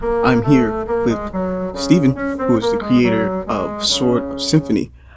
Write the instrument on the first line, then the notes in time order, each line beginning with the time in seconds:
bassoon
0.01 A#3
0.42 A3
0.87 A#3
1.08 G#3
1.33 F#3
1.72 C#3
2.15 C#4
2.38 C4
2.61 A#3
2.80 G#3
3.02 F#3
3.46 G#3
3.88 C#3